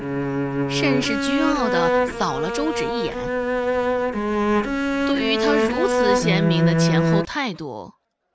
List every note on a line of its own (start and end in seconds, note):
0.00 1.03 C#3
1.04 1.56 C#4
1.56 2.07 B3
2.10 3.12 A#3
3.12 4.13 B3
4.13 4.64 G#3
4.64 5.16 C#4
5.19 5.70 A3
5.70 6.22 B3
6.22 7.25 E3